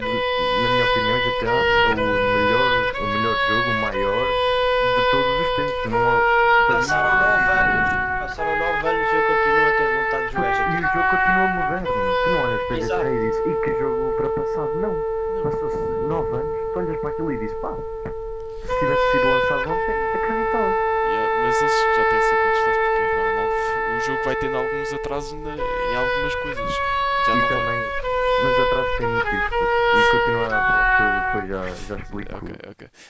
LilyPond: \new Staff \with { instrumentName = "oboe" } { \time 4/4 \tempo 4 = 61 b'4. ais'8 b'4 cis''4 | b'2 ais'4 fis'4~ | fis'8 gis'8 a'4. g'8 fis'4 | b'4 a'2.~ |
a'2. b'4 | a'1~ | a'2 b'4 cis''4~ | cis''8 b'4 ais'16 gis'16 ais'4 fis'4 | }